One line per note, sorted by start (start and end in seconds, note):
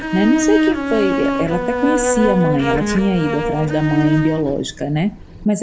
0.00 0.74 D#4
0.74 1.48 C#4
1.49 2.60 B3
2.60 2.78 A#3
2.79 2.97 G#3
2.97 3.68 A#3
3.68 4.42 D#4